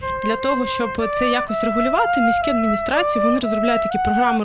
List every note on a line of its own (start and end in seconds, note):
0.01 0.98 C5
0.98 1.47 D5
1.47 1.94 E5
1.94 2.42 F5
2.42 2.91 E5
2.92 3.40 D5
3.42 3.90 E5
3.90 4.39 F#5